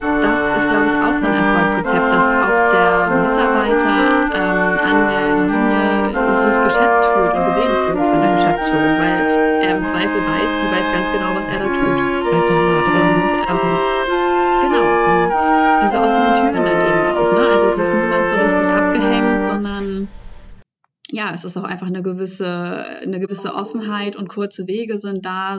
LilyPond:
<<
  \new Staff \with { instrumentName = "flute" } { \time 4/4 \tempo 4 = 98 a'2 ais'4 c''4 | d''4 c''4 ais'4 a'4~ | a'4 ais'4 c''4 d''4 | dis''4 f''4 g''2 |
gis''1 | ais''2. a''4 | gis''4 g''4 f''4 dis''4 | d''4 c''4 d''4 ais'4 | }
  \new Staff \with { instrumentName = "oboe" } { \time 4/4 fis'2 g'4 f'4~ | f'4. fis'8 g'4 fis'4~ | fis'4 g'4 f'2 | c''4 ais'2. |
c''2. cis''4 | d''2 c''2 | d''4 ais'4 c''4 a'4 | ais'4 a'2 g'4 | }
  \new Staff \with { instrumentName = "clarinet" } { \time 4/4 d'2. c'4 | ais4 c'4 d'2~ | d'2 c'4 ais4~ | ais8 fis'8 f'4 dis'2~ |
dis'2. f'4~ | f'2 g'4 f'4~ | f'4 dis'4 c'4 f'4~ | f'2 d'2 | }
  \new Staff \with { instrumentName = "bassoon" } { \time 4/4 d2 g4 a4 | ais4 a4 ais8 c'8 d'4 | d4 g4 a4 ais4 | c'4 d'4 dis'4 dis4 |
gis2. cis'4 | ais4 d'4 e'4 f'4 | ais4 dis'4 a4 f4 | ais4 f4 fis4 g4 | }
>>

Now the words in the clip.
das ist, glaube ich, auch so ein Erfolgsrezept, dass auch der Mitarbeiter ähm, an der Linie sich geschätzt fühlt und gesehen fühlt von der mhm. Geschäftsführung, weil er im Zweifel weiß, die weiß ganz genau, was er da tut. Einfach nah dran. Und ne? ähm, genau. Mhm. Diese offenen Türen dann eben auch. Ne? Also es ist niemand so richtig abgehängt, sondern ja, es ist auch einfach eine gewisse, eine gewisse Offenheit und kurze Wege sind da,